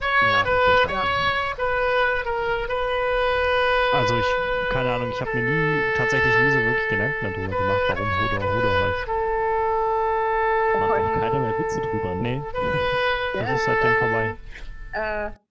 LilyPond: \new Staff \with { instrumentName = "oboe" } { \time 4/4 \tempo 4 = 134 cis''4 b'4 cis''4. b'8~ | b'4 ais'4 b'2~ | b'2.~ b'8. a'16~ | a'1~ |
a'8. b'4 cis''4 b'4~ b'16~ | b'16 a'2.~ a'8.~ | a'1 | b'2 a'2 | }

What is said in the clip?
Ja, der Staffel. Also ich, keine Ahnung, ich habe mir nie, tatsächlich nie so wirklich Gedanken darüber gemacht, warum Hodor Hodor heißt. Ja, Macht auch keiner mehr Witze drüber, ne? Nee, Ja, das es ist seitdem einfach vorbei. So, äh,